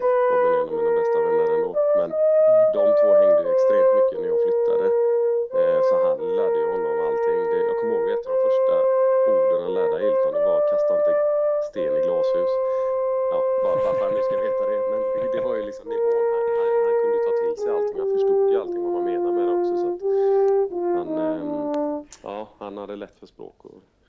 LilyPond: \new Staff \with { instrumentName = "horn" } { \time 4/4 \tempo 4 = 87 b'4 ais'4. d''8 dis''4 | d''4 c''4 ais'2 | c''4 ais'2. | c''2 ais'8 c''8 d''4~ |
d''4 c''2.~ | c''2. ais'4~ | ais'4. gis'8 g'4 f'4~ | f'4 g'4 f'8 dis'8 d'4 | }